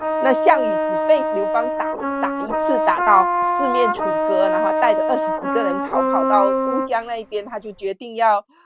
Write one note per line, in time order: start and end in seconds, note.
0.00 1.97 D#4
2.00 2.49 C#4
2.50 2.97 D#4
2.97 3.95 F4
3.98 5.41 D#4
5.41 5.90 C#4
5.92 6.90 C4